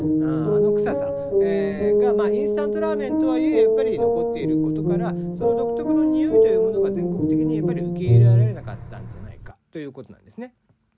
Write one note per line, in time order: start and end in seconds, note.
0.00 0.44 D#3
0.44 0.88 G#3
0.88 1.31 C#4
1.31 1.75 G3
1.78 3.09 G#3
3.09 3.52 D#4
3.52 3.96 A3
3.97 4.40 A#3
4.40 4.84 D#3
4.84 5.39 F3
5.41 5.84 A#3
5.84 6.28 D#4
6.31 6.73 A3
6.73 6.95 G3
6.95 7.17 F3
7.18 7.61 D#3
7.61 8.05 F3
8.06 8.50 A#2